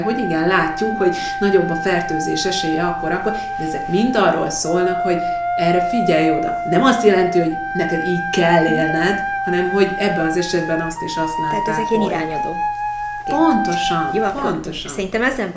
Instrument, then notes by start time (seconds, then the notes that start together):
flute
0.00 G5
4.62 F5
7.48 G5
10.36 G#5
10.95 A#5
12.08 G#5
13.22 G5